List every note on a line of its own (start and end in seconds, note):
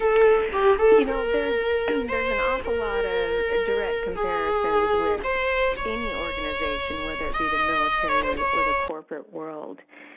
0.00 0.50 A4
0.52 0.78 G4
0.78 1.04 A4
1.07 2.08 A#4
2.08 2.60 C5
2.64 4.15 A#4
4.15 5.20 G#4
5.23 5.75 C5
5.76 7.32 C#5
7.33 8.09 D#5
8.09 8.22 C#5
8.22 8.35 C5
8.37 8.88 C#5